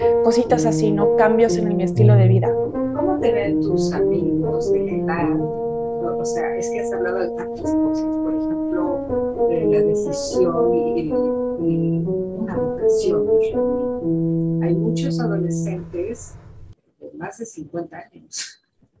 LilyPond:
\new Staff \with { instrumentName = "tuba" } { \time 4/4 \tempo 4 = 122 ais4 dis4 ais4 f4 | ais,4 ais8 c'8 d'8 ais8 dis8 f8 | g8 dis8 ais8 g8 f8 dis8 ais4~ | ais2.~ ais8 dis'8~ |
dis'2 cis'8 b8 ais8 gis8~ | gis8 cis'8 b8 ais4 b4 e8~ | e8 fis4 b8 a8 gis8 a8 b8~ | b8 e2.~ e8 | }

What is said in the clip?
cositas así, ¿no? Cambios en mi estilo de vida. ¿Cómo te ven tus amigos de la edad o sea, es que has hablado de tantas cosas, por ejemplo, eh, la decisión y, una vocación realmente. Hay muchos adolescentes de más de 50 años